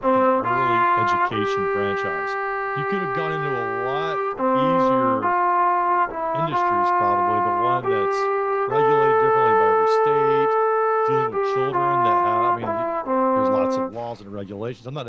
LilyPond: \new Staff \with { instrumentName = "trombone" } { \time 4/4 \tempo 4 = 138 c'4 f'2 g'4~ | g'1~ | g'2 c'2 | f'2 e'4 f'4~ |
f'2 g'2 | a'1~ | a'2 g'4 f'4~ | f'4 e'4 c'2 | }